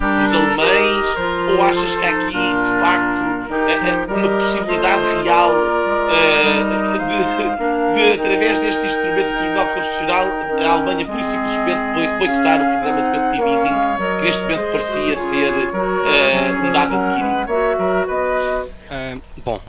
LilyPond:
<<
  \new Staff \with { instrumentName = "flute" } { \time 4/4 \tempo 4 = 103 ais'4 dis''4 c''2 | ais'2. dis''4~ | dis''4 d''2 dis''4 | f''2 g''2~ |
g''2. dis''4~ | dis''4 f''4 fis''4 f''4 | dis''2 cis''2~ | cis''4 fis''4 e''4 dis''4 | }
  \new Staff \with { instrumentName = "oboe" } { \time 4/4 g'8 a'8 ais'2 a'4 | f'2 g'4 ais'4 | c''4 ais'2. | c''4 ais'2.~ |
ais'2. gis'4~ | gis'2. cis''4~ | cis''4 c''4 gis'4 ais'4 | gis'4 ais'8 b'8 cis''8 ais'8 b'4 | }
  \new Staff \with { instrumentName = "clarinet" } { \time 4/4 d'4 g'4 f'4. dis'8 | d'2 dis'4 g'4 | f'2. dis'4~ | dis'4 d'4 dis'2~ |
dis'2 cis'4 c'4~ | c'4 cis'4 dis'4 cis'4 | ais'4 gis'8 fis'8 f'4 fis'4 | cis'2 fis'2 | }
  \new Staff \with { instrumentName = "bassoon" } { \time 4/4 g4 dis4 f2 | ais,2 dis8 f8 g4 | a4 ais4 gis4 g4 | gis4 ais4 dis2 |
dis'2 dis4 gis4~ | gis4 cis'4 c'4 ais8 gis8 | fis4 gis4 cis4 fis8 gis8 | fis8 f8 fis8 gis8 ais8 fis8 b4 | }
>>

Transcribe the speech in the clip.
dos alemães? Ou achas que há aqui, de facto, uma possibilidade real de, de, através deste instrumento do Tribunal Constitucional, a Alemanha, por simplesmente, boicotar o programa de quantitative easing, que neste momento parecia ser um dado adquirido? bom,